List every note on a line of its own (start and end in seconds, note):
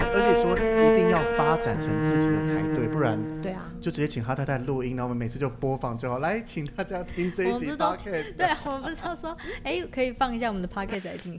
0.00 0.56 A#3
0.58 1.16 A3
1.17 1.74 A#3
1.74 3.45 D#3
3.45 10.95 A#3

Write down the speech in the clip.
而且说一定要发展成自己的才对，不然对啊，就直接请哈太太录音，然后我们每次就播放就好。来，请大家听这一集 podcast。对，我们不知道说，哎，可以放一下我们的 podcast 来听。